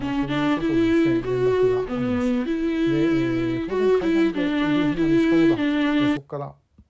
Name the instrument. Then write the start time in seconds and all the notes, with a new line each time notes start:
viola
0.00 C#4
0.28 D4
0.60 E4
1.24 F#4
1.88 B3
2.46 E4
3.69 F#4
4.02 E4
4.34 D4
4.97 E4
5.56 D4